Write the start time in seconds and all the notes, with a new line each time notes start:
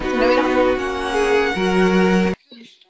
0.00 B3 D#4 F#4 B4
0.76 A#3 C#4 F#5
1.12 G#4
1.55 F#3 F#4 A#4